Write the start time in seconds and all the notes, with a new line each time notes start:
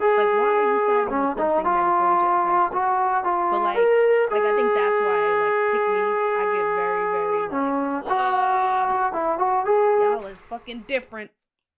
0.00 G#4
1.09 C#4
1.38 D#4
1.64 F4
2.72 F#4
3.23 F4
3.74 A#4
4.30 G#4
7.50 C#4
8.08 F#4
9.12 E4
9.38 F#4
9.65 G#4